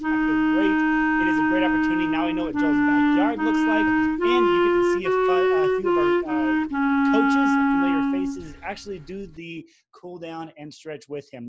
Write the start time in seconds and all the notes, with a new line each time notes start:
0.00 D#4
2.51 D4
3.34 D#4
4.17 F4
5.01 F#4
5.81 F4
6.23 D#4
6.70 C#4